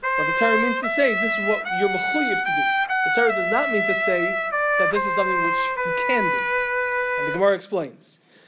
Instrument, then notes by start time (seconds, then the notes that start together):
trumpet
0.02 C5
0.82 E5
1.64 F#5
2.45 G5
2.88 F#5
3.28 E5
4.51 D5
4.94 C5
5.76 B4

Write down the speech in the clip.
what the Torah means to say is this is what you're mechuyev to do. The Torah does not mean to say that this is something which you can do. And the Gemara explains.